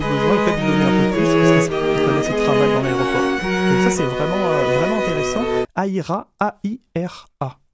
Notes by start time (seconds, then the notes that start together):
0.00 G#3 G#4 B4 D#5
0.55 F#3 D#4 A#4
1.11 E3 E4 G#4 C#5
1.68 D#3 A#3 G4 D#5
2.24 G#3 B3 G#4
2.81 A#3 C#4 F#4 F#5
3.41 F#3 F#4 A#4
3.96 B3 B4 D#5
5.10 B2
5.39 A4